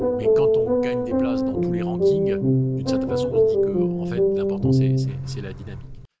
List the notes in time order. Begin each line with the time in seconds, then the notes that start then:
0.00 B3
0.23 A3
0.65 B3
1.10 C4
1.55 F3
1.98 G3
2.41 C3
2.85 C4
3.08 B3
3.32 A3
3.53 G3
3.73 F3
4.15 G3
4.62 C3